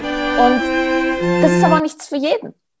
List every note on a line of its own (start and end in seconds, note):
0.00 0.57 B3
0.00 0.58 D4
0.00 0.61 D5
0.00 1.21 G5
0.57 1.17 C4
0.57 1.17 E4
0.57 1.80 C5
1.17 1.80 F3
1.17 1.77 F4
1.17 1.80 A5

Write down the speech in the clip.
Und das ist aber nichts für jeden.